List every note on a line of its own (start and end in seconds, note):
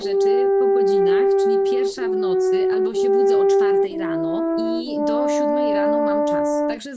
0.00 1.94 G4
1.97 2.92 F#4
2.92 3.89 G4
3.91 4.85 E4
4.85 6.79 D4